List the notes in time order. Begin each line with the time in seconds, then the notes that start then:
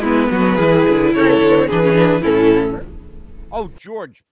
0.00 G#3 B3 E4 B4
0.31 F#3 F#4
0.56 E3 E4 G#4
0.88 D3
1.13 C#3 A4 C#5
1.41 D3
1.67 E3 D4 G#4 B4
1.83 C#4
1.93 D4
2.21 A2 C#4 E4 A4